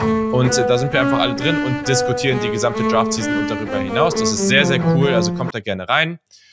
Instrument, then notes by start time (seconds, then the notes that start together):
double bass
0.00 A3
0.47 B3
0.91 C#4
1.40 D4
1.84 B3
2.31 G#3
2.73 A3
3.20 D4
3.67 C4
3.87 A#3
4.14 A3
4.36 G3
4.58 F3
4.82 E3
5.02 F3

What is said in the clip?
Und äh, da sind wir einfach alle drin und diskutieren die gesamte Draft-Season und darüber hinaus. Das ist sehr, sehr cool. Also kommt da gerne rein.